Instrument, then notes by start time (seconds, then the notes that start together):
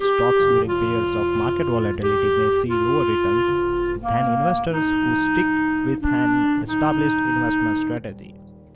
clarinet
0.00 G4
0.65 F4
2.01 G4
2.66 F4
4.00 A#3
4.71 D#4
5.99 D4
6.65 D#4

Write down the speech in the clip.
stocks during periods of market volatility may see lower returns than investors who stick with an established investment strategy.